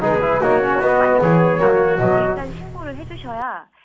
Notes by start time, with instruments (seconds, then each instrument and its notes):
0.00 double bass G#3, trombone D#4, trumpet G#4, flute B4
0.21 trombone E4
0.40 double bass A#3, trombone D#4, trumpet F#4, flute C#5
0.62 trombone C#4
0.79 double bass B3, trombone B3, flute D#5
1.21 double bass E3, trumpet G#4, flute C#5
1.58 double bass F#3, trombone A#3, trumpet F#4
1.98 double bass B2, trombone F#3, flute D#5